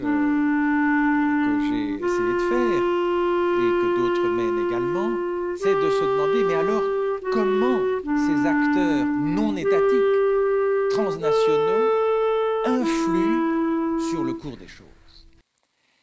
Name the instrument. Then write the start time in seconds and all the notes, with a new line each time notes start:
clarinet
0.00 D4
1.99 F4
5.59 G4
7.21 F#4
8.03 D4
9.61 G4
11.20 A4
12.79 E4